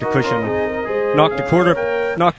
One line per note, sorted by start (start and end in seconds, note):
0.00 0.21 D#4
0.00 0.24 F#4
0.00 0.44 A#4
0.00 1.29 D#5
0.23 0.42 C#4
0.23 0.42 F4
0.42 0.86 C4
0.42 0.84 D#4
0.42 0.66 G#4
0.66 0.86 A#4
0.84 1.31 G#3
0.84 1.72 G#4
0.84 1.30 C5
1.29 1.75 C#4
1.29 2.18 C#5
1.29 1.73 F5
1.74 2.18 A#3
1.74 2.18 A#4
1.74 2.18 G5